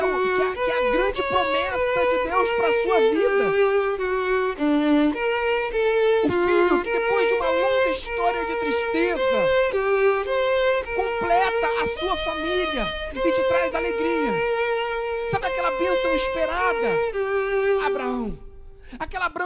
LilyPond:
\new Staff \with { instrumentName = "violin" } { \time 4/4 \tempo 4 = 105 fis'4 b'4 cis''4 b'4 | ais'4 a'8 g'4. fis'4 | d'4 ais'4 a'4 f'4 | ais'4 c''4 ais'2 |
c''4 g'4 c''4 ais'4~ | ais'4 dis''2 c''4 | ais'2. c''4~ | c''4 ais'4 g'2 | }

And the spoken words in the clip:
é, o, que é, que é a grande promessa de Deus para a sua vida. O filho que, depois de uma longa história de tristeza, completa a sua família e te traz alegria. Sabe aquela bênção esperada? Abraão. Aquela,